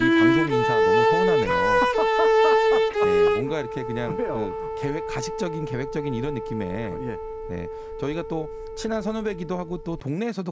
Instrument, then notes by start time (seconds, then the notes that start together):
violin
0.00 E4
0.49 A4
1.45 B4
1.93 A4
2.93 G#4
3.41 A4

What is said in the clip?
이 방송 인사 너무 서운하네요. 네, 뭔가 이렇게 그냥? 그 계획 가식적인 계획적인 이런 느낌에 예. 네. 저희가 또 친한 선후배기도 하고 또 동네에서도